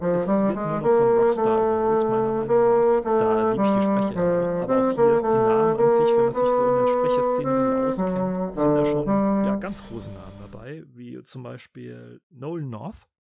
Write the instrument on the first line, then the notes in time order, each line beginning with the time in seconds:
bassoon
0.00 F3
0.26 G3
0.54 G#3
0.82 A#3
1.35 A3
2.47 A#3
3.04 A3
3.56 G3
4.15 F3
4.66 C4
4.96 A#3
5.21 A3
5.76 A#3
6.33 B3
7.43 C4
7.96 F#3
8.55 D3
9.05 G3